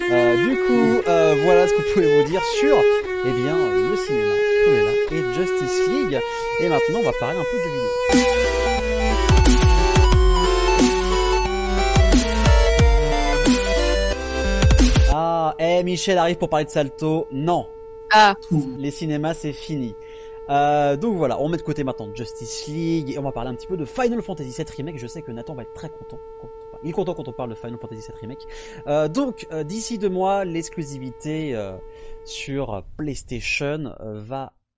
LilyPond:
\new Staff \with { instrumentName = "violin" } { \time 4/4 \tempo 4 = 59 f'8 fis'8 gis'4 a'16 ais'16 gis'8 fis'4 | gis'4 fis'4 ais'4 b'4~ | b'4 fis'2. | ais'4 b'4 a'2~ |
a'1~ | a'1~ | a'1~ | a'1 | }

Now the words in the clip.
Euh, du coup, euh, voilà ce que vous pouvez vous dire sur, eh bien, le cinéma, Cruella et Justice League. Et maintenant, on va parler un peu de jeux vidéo. Ah, eh, Michel arrive pour parler de Salto. Non. Ah. Les cinémas, c'est fini. Euh, donc voilà, on met de côté maintenant Justice League et on va parler un petit peu de Final Fantasy VII Remake. Je sais que Nathan va être très content. Quand on parle. Il est content quand on parle de Final Fantasy VII Remake. Euh, donc euh, d'ici deux mois, l'exclusivité euh, sur PlayStation euh, va